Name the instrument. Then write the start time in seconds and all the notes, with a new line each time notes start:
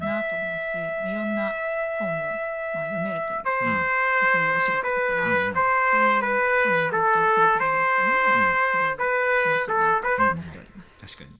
trumpet
0.00 E5
3.45 C5
4.83 B4
5.55 C5
6.21 B4
6.92 A4
7.59 C5
8.98 B4
9.68 A4
10.03 B4
10.18 C5